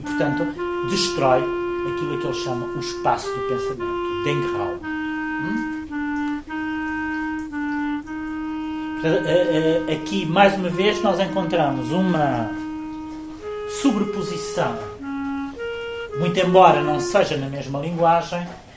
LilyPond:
\new Staff \with { instrumentName = "clarinet" } { \time 4/4 \tempo 4 = 112 d'4 f'2.~ | f'2 g'4 f'4~ | f'4 dis'2 d'4 | dis'2 d'4 dis'4~ |
dis'1 | f'4 dis'2.~ | dis'4 gis'2. | cis'4 ais'4 gis'8 fis'8 f'4 | }